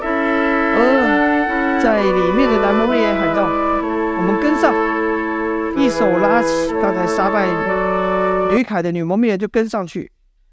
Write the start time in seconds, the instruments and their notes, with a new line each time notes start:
0.00 bassoon C#4, clarinet E4, oboe A4, flute E5
0.96 clarinet D4, bassoon D4, flute F#5
1.46 bassoon C#4, clarinet E4
1.91 bassoon B3, clarinet F#4, oboe B4, flute D5
2.44 bassoon A3
2.87 bassoon G#3, clarinet E4, flute E5
3.33 flute D5
3.80 bassoon A3, flute C#5
3.88 oboe A4
5.74 bassoon E3, oboe G#4, flute B4
6.66 bassoon A3, oboe A4
6.73 flute C#5
7.17 bassoon G#3
7.64 bassoon F#3, clarinet F#4, flute D5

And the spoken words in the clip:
而在里面的男蒙面人喊道：“我们跟上！”一手拉起刚才杀败吕凯的女蒙面就跟上去。